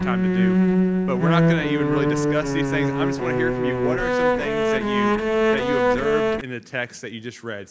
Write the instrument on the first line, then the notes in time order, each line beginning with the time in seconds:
cello
0.00 F#3
1.19 E3
1.62 D3
2.42 C#3
3.18 B2
3.98 B3
4.43 A3
4.81 G#3
5.19 A3
5.58 B3
5.99 A3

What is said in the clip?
time to do, but we're not going to even really discuss these things. I just want to hear from you. What are some things that you that you observed in the text that you just read?